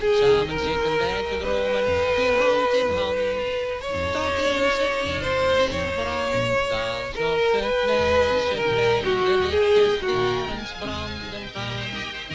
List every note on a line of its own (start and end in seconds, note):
0.00 0.48 G#4
0.48 1.42 A#4
1.42 3.81 B4
3.81 5.21 C#5
5.21 5.69 C5
5.71 7.13 C#5
7.15 7.61 A#4
7.61 8.55 B4
8.55 9.03 A#4
9.04 9.51 F#4
9.51 9.98 G#4
10.01 10.49 F#4